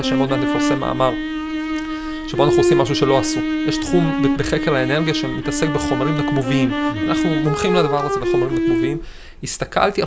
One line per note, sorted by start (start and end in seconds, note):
0.00 0.26 C4
0.28 0.79 D4
0.79 2.33 D#4
2.35 2.85 F4
2.85 3.85 D#4
3.85 4.37 C#4
4.38 5.41 D#4
5.43 6.42 D4
6.42 6.68 C4
6.69 6.94 D4
6.94 7.45 D#4
7.45 7.96 G#4
7.98 8.22 G4
8.22 8.48 F4
8.49 9.00 E4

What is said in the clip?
השם עוד מעט נפרסם מאמר שבו אנחנו עושים משהו שלא עשו. יש תחום בחקר האנרגיה שמתעסק בחומרים נקבוביים. Mm. אנחנו מומחים לדבר הזה, לחומרים נקבוביים. הסתכלתי על